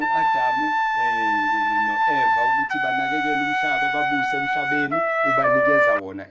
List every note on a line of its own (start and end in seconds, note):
0.00 2.69 A5
2.69 4.87 F#5
4.90 5.43 E5
5.43 5.98 D5